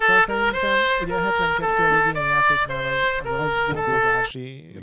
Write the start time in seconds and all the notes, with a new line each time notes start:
0.00 A4
0.28 A#4
0.52 C5
1.09 A#4
1.61 A4
2.14 D5
2.68 C5
3.24 A#4
3.74 A4